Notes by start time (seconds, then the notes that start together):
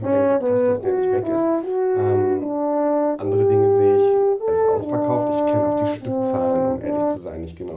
0.02 C#4
0.40 B3
0.82 F#4
1.23 E4
1.63 F#4
2.39 D4
3.20 G4
4.39 A4
4.80 D4
6.00 C4
6.81 D4